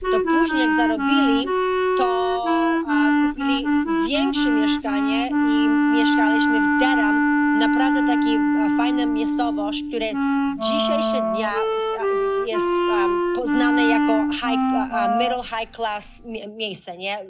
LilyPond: \new Staff \with { instrumentName = "clarinet" } { \time 4/4 \tempo 4 = 125 fis'8 e'8 dis'4 cis'4 fis'4~ | fis'4 e'4 d'4 cis'8 d'8 | e'8 cis'8 d'4 cis'4 d'4~ | d'1~ |
d'1~ | d'4 cis'4 a2 | a'4 g'4 f'2 | d'2 c'4 ais4 | }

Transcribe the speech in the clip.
To później jak zarobili, to a, kupili większe mieszkanie i mieszkaliśmy w Durham. Naprawdę taki a, fajna miejscowość, które dzisiejsze dnia jest um, poznane jako high, uh, middle high class miejsce, nie?